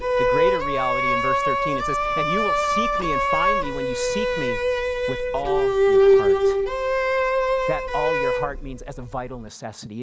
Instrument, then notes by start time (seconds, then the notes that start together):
viola
0.00 B4
0.60 C#5
1.79 D5
3.02 C#5
3.62 B4
5.45 G4
6.66 C5
7.87 B4